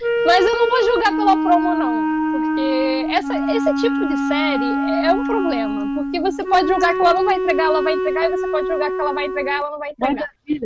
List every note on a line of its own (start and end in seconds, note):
0.00 1.05 A#4
1.05 3.19 D#4
3.19 6.40 C#4
6.42 9.62 F#4